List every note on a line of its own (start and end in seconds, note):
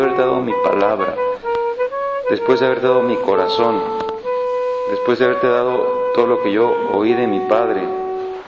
0.00 0.45 F#4
0.47 0.94 B4
0.96 1.14 C#5
1.14 1.37 B4
1.42 1.76 A#4
1.76 1.88 B4
1.88 2.23 C#5
2.23 2.35 B4
2.35 2.81 A#4
2.81 3.28 B4
3.29 4.22 A4
4.22 5.16 B4
5.17 5.64 C#5
5.64 6.54 B4
6.54 7.01 A#4
7.01 8.41 F#4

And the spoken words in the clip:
haberte dado mi palabra, después de haberte dado mi corazón, después de haberte dado todo lo que yo oí de mi Padre,